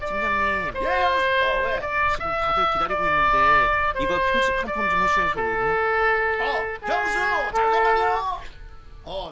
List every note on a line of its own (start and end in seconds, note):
0.00 0.71 D5
0.73 1.81 C5
1.81 2.17 D5
2.19 2.89 E5
2.89 3.94 D5
3.94 4.66 C5
4.66 5.35 D5
5.35 6.78 A4
6.82 7.52 G#4
7.52 8.24 A4